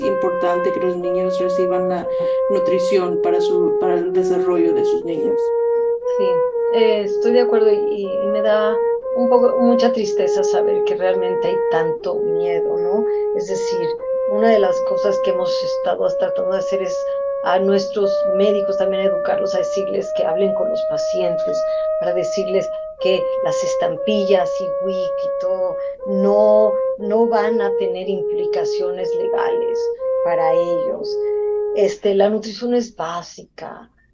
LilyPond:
\new Staff \with { instrumentName = "horn" } { \time 4/4 \tempo 4 = 60 c''4 cis''4 c''4 gis'4 | fis'8 gis'8 ais'4 b'8 ais'8 gis'4 | cis''8 ais'8 c''4 gis'4 ais'4 | gis'4. ais'8 c''2 |
cis''2 d''2 | dis''2. c''4 | cis''2 c''4 ais'4 | gis'4 ais'4 c''4 gis'4 | }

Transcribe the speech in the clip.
importante que los niños reciban la nutrición para, su, para el desarrollo de sus niños? Sí, eh, estoy de acuerdo y me da un poco, mucha tristeza saber que realmente hay tanto miedo, ¿no? Es decir, una de las cosas que hemos estado tratando de hacer es a nuestros médicos también educarlos a decirles que hablen con los pacientes, para decirles que las estampillas y WIC y todo no, no van a tener implicaciones legales para ellos. Este, la nutrición es básica.